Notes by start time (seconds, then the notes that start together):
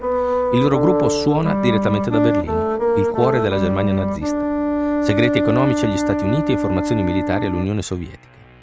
0.00 B3
0.69 D3
1.42 G3
2.09 D4
2.46 A3
2.78 A#3
3.12 A3
3.48 G3
4.20 D4